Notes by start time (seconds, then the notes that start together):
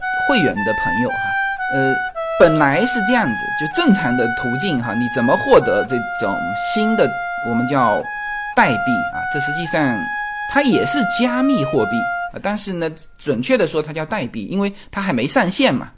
0.00 F#5
0.54 A5
1.07 G5
1.57 F#5
2.14 E5
2.71 F#5
3.22 G#5
3.72 F#5
4.80 G#5
5.60 F#5
5.88 F5
7.74 F#5
8.01 G#5
8.58 F5
9.11 F#5
9.64 G#5
10.71 F5
11.23 D#5
11.76 F5